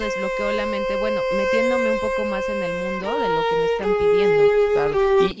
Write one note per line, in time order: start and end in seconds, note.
0.00 3.02 C5
3.04 3.80 A#4
3.82 4.93 G#4
4.93 5.31 G4